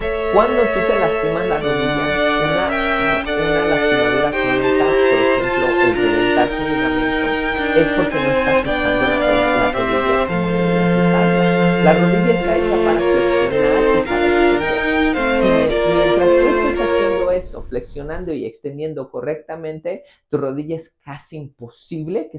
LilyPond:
<<
  \new Staff \with { instrumentName = "violin" } { \time 4/4 \tempo 4 = 111 e''2. fis''4~ | fis''4 g''4 fis''2 | g''8 a''16 ais''4~ ais''16 a''4 ais''4 | g''2. gis''4 |
g''4 f''4 e''4 f''4~ | f''1 | cis''4 c''4 f''4 g''4 | f''8 dis''8 d''4 c''4 cis''4 | }
  \new Staff \with { instrumentName = "violin" } { \time 4/4 cis''2. d''4~ | d''4 e''4 d''2 | c''2. ais'4~ | ais'2. c''4 |
d''2 c''2~ | c''1 | ais'4 a'4 ais'2 | c''4 ais'4 c''4 ais'4 | }
  \new Staff \with { instrumentName = "viola" } { \time 4/4 a'1~ | a'4 ais'4 a'2 | g'2 f'2 | dis'1 |
d'2 g'4 a'4~ | a'2. f'4~ | f'4 dis'4 f'4 dis'4 | c'4 f'2. | }
  \new Staff \with { instrumentName = "cello" } { \time 4/4 a2. d4 | d'8 cis'4. d'2 | dis'4 e'4 f'4 d'4 | dis'2 d'4 c'4 |
b2 c'4 f4~ | f2. a4 | ais4 c'4 d'4 dis'4 | a4 ais4 a4 ais4 | }
>>